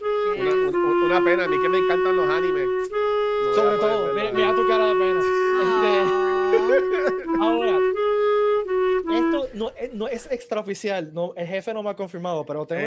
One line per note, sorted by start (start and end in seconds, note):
0.00 0.36 G#4
0.37 0.71 F#4
0.71 1.42 F4
1.42 2.87 F#4
2.89 4.31 G#4
4.31 7.20 F#4
7.24 7.58 E4
7.58 7.93 F#4
7.93 8.64 G#4
8.64 9.00 F#4
9.03 9.39 E4